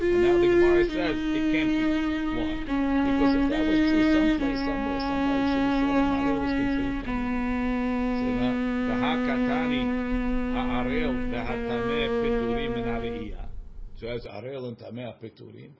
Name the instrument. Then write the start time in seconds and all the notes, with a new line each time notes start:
viola
0.00 F4
0.88 D#4
2.67 C#4
3.51 D#4
4.38 C#4
7.05 B3
11.47 A#3